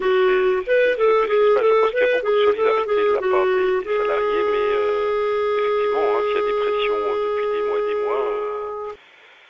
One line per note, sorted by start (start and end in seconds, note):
0.00 0.63 F#4
0.66 0.97 B4
0.97 1.27 A4
1.27 1.59 G#4
1.59 1.91 A4
1.93 2.22 B4
2.22 2.54 G#4
2.55 2.86 A4
2.86 3.17 G#4
3.18 3.82 F#4
3.84 8.95 G#4